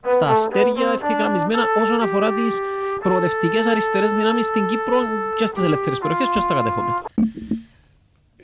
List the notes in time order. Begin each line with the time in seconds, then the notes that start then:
0.04 B3
0.26 A3
0.51 B3
0.75 C4
1.01 D4
1.52 A4
2.00 G4
3.02 A4
5.56 G4
6.02 F4